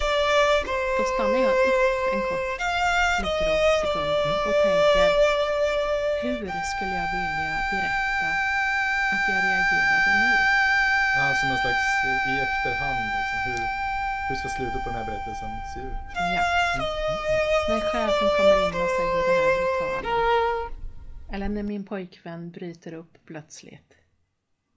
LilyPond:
\new Staff \with { instrumentName = "violin" } { \time 4/4 \tempo 4 = 93 d''4 c''2. | f''4 dis''4 d''2~ | d''2 g''2~ | g''1~ |
g''1~ | g''1~ | g''4 f''4 dis''2 | d''4 c''2 ais'4 | }